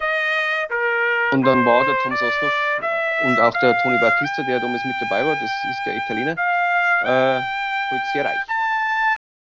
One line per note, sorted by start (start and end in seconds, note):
0.00 0.69 D#5
0.69 1.40 A#4
1.42 2.10 C5
2.10 2.80 D5
2.81 3.52 E5
3.53 4.24 F5
4.24 6.35 G5
6.36 7.04 F5
7.04 8.45 G5
8.47 9.16 A5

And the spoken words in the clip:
Und dann war der Tom Sosnov und auch der Tony Battista, der damals mit dabei war, das ist der Italiener, äh, halt sehr reich.